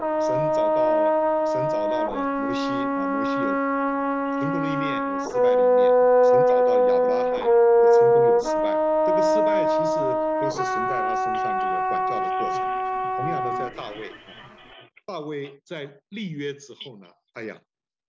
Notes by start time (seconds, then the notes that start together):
0.00 D#4
2.13 C#4
5.30 B3
7.43 A#3
8.44 D#4
10.56 F#4